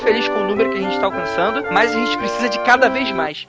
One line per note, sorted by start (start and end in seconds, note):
0.00 0.55 B3
0.00 0.55 D4
0.00 1.10 G4
0.00 0.55 D5
0.55 1.10 C4
0.55 0.80 C4
0.55 0.82 E5
0.80 1.07 D4
0.80 1.10 F5
1.09 1.66 C#4
1.09 1.63 E4
1.09 2.19 A4
1.09 1.63 G5
1.63 1.93 D4
1.63 2.19 D4
1.63 2.18 F5
1.93 2.75 F4
2.18 2.73 A#3
2.18 2.73 D5
2.18 3.27 G5
2.74 3.27 C4
2.74 3.27 E4
2.74 3.03 C5
3.03 3.27 G4